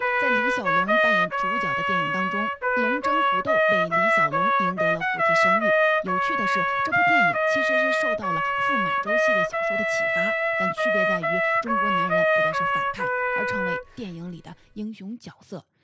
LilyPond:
\new Staff \with { instrumentName = "trumpet" } { \time 4/4 \tempo 4 = 139 b'4. cis''8 dis''4 cis''4~ | cis''2 b'4 cis''4 | dis''4 e''4 cis''4 dis''8 fis''8 | e''4 dis''4 cis''2 |
f''4 dis''2 cis''4~ | cis''4 dis''4 e''2~ | e''4 dis''4 e''4 cis''4 | dis''4 cis''4 b'2 | }